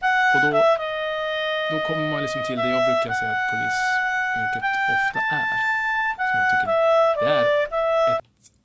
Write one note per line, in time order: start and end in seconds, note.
0.01 0.52 F#5
0.52 0.77 E5
0.77 2.56 D#5
2.56 3.07 E5
3.07 4.60 F#5
4.60 5.11 G5
5.13 6.16 A5
6.17 6.65 F#5
6.65 7.15 E5
7.15 7.66 D5
7.70 8.20 E5